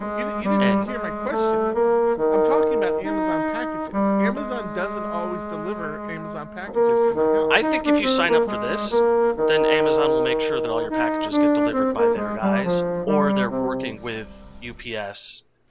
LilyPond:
\new Staff \with { instrumentName = "bassoon" } { \time 4/4 \tempo 4 = 138 gis4 g4 gis4 a4 | ais4 dis2 dis'4~ | dis'4 g4 gis2~ | gis2.~ gis8 ais8~ |
ais8 dis4 dis'8 d'8 c'8 ais8 gis8~ | gis8 ais4 dis2~ dis8~ | dis4 dis'4 d'4 c'8 ais8 | gis8 g8 f4 g4 c4 | }